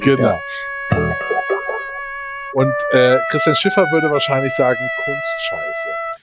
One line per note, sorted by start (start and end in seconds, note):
0.00 2.57 C#5
2.57 3.08 D5
3.08 3.60 E5
3.62 4.13 F#5
4.13 6.17 E5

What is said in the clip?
Genau. Ja. Und äh, Christian Schiffer würde wahrscheinlich sagen, Kunstscheiße.